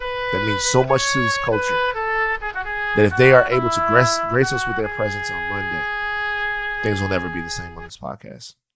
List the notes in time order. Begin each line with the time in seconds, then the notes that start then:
0.00 B4
0.88 C#5
1.51 B4
1.94 A4
2.41 G#4
2.54 F#4
2.64 G#4
3.10 F#4
3.49 E4
4.40 F#4
4.82 G#4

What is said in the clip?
that means so much to this culture that if they are able to grace, grace us with their presence on Monday, things will never be the same on this podcast.